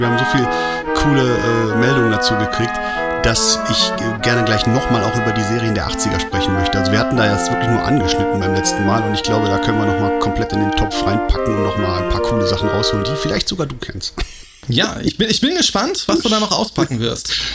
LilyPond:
<<
  \new Staff \with { instrumentName = "flute" } { \time 4/4 \tempo 4 = 143 gis'2 ais'4 b'4 | cis''4 dis''2 e''4 | cis''2 dis''4 e''4~ | e''2. g''8 f''8 |
e''4 f''2. | g''2 f''2~ | f''4 g''4 f''4 dis''4~ | dis''4 d''4 dis''2 | }
  \new Staff \with { instrumentName = "oboe" } { \time 4/4 dis'4 gis'4 g'4 gis'4 | fis'2 gis'2 | e'4 a'8 gis'8 fis'4 gis'4~ | gis'2 a'4 g'4~ |
g'4 a'2 ais'4~ | ais'1~ | ais'2. c''4~ | c''4 ais'2. | }
  \new Staff \with { instrumentName = "clarinet" } { \time 4/4 b2 dis'2 | cis'4 b2. | a2 b2~ | b2 c'4 d'4 |
c'2. d'4 | dis'2 d'2~ | d'4 dis'4 f'4 g'4 | f'2 g'2 | }
  \new Staff \with { instrumentName = "bassoon" } { \time 4/4 gis4 e4 dis4 gis4 | ais4 b4 gis4 e4 | a8 gis8 fis4 b,4 e4~ | e2 a4 b4 |
c'4 f2 ais4 | dis8 f8 g8 dis8 ais2~ | ais4 dis'4 d'4 c'8 ais8 | gis8 f8 ais4 dis2 | }
>>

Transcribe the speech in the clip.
Wir haben so viel coole äh, Meldungen dazu gekriegt, dass ich äh, gerne gleich nochmal auch über die Serien der 80er sprechen möchte. Also wir hatten da jetzt wirklich nur angeschnitten beim letzten Mal und ich glaube, da können wir nochmal komplett in den Topf reinpacken und nochmal ein paar coole Sachen rausholen, die vielleicht sogar du kennst. Ja, ich bin, ich bin gespannt, was du da noch auspacken wirst.